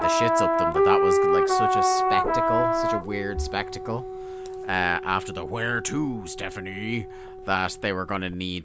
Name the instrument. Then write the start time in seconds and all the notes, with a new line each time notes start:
trombone
0.00 E4
0.74 G4
1.49 F#4
2.27 E4
3.02 F#4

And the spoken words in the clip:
the shits up them that that was like such a spectacle, such a weird spectacle. Uh, after the where to Stephanie, that they were going to need